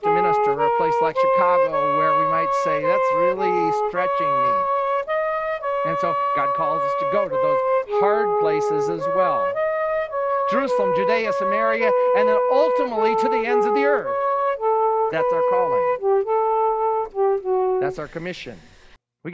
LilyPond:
\new Staff \with { instrumentName = "saxophone" } { \time 4/4 \tempo 4 = 107 gis'4 ais'4 c''4 cis''4~ | cis''4 c''4 gis'4 cis''4~ | cis''4 dis''4 cis''2~ | cis''4 c''4 gis'2 |
cis''4 dis''4 cis''4 b'4 | cis''4 b'2 a'4 | gis'4 cis''4 a'4 b'4~ | b'8 g'8 a'4. g'8 fis'4 | }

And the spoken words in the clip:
to minister, or a place like Chicago where we might say, that's really stretching me. And so God calls us to go to those hard places as well. Jerusalem, Judea, Samaria, and then ultimately to the ends of the earth. That's our calling. That's our commission. We